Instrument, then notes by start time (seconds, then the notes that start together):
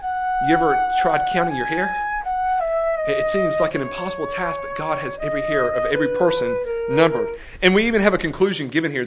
flute
0.00 F#5
1.48 G#5
2.23 F#5
2.60 E5
2.96 D#5
3.72 C#5
5.18 D#5
5.93 B4
6.65 A#4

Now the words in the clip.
You ever tried counting your hair? It seems like an impossible task, but God has every hair of every person numbered. And we even have a conclusion given here.